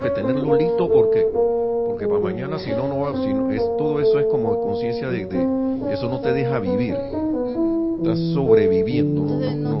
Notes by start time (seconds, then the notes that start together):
0.00 C#4
0.22 C4
0.47 A#3
0.88 A3
1.33 A#3
1.99 G#3
2.21 F#3
2.67 C#4
3.12 C4
3.56 A#3
4.00 A3
4.43 A#3
5.08 F#3
5.33 C4
5.81 C#4
6.22 A#3
6.65 B3
6.89 C#4
7.12 D#4
7.33 B3
7.54 E4
7.98 E3
8.45 A3
8.90 D3